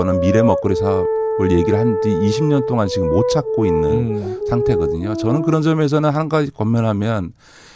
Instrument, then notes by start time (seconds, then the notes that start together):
horn
0.00 C#5
0.62 A4
2.81 B4
3.42 A4
4.05 G#4
4.23 F#4
4.37 G#4
4.99 E4